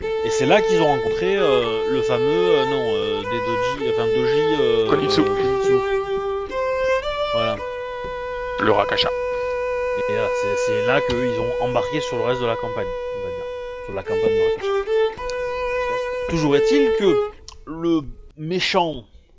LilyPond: \new Staff \with { instrumentName = "violin" } { \time 4/4 \tempo 4 = 111 a'2~ a'8 gis'8 a'4~ | a'2 b'4 a'4~ | a'4 g'2. | c''4 d''4 b'2~ |
b'1~ | b'1~ | b'2 a'4 g'8 a'8 | b'2~ b'8 a'4 gis'8 | }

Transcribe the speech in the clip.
Et c'est là qu'ils ont rencontré euh, le fameux, euh, non, euh, des doji, enfin doji euh, Konitsu. euh, Konitsu. Voilà. Le Rakasha. Et voilà, c'est c'est là qu'ils ont embarqué sur le reste de la campagne, on va dire. Sur la campagne du Rakasha. D'accord. Toujours est-il que le méchant